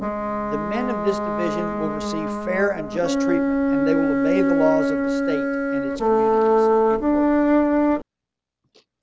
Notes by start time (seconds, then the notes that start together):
0.00 G#3
3.00 C#4
5.99 A3
6.99 D4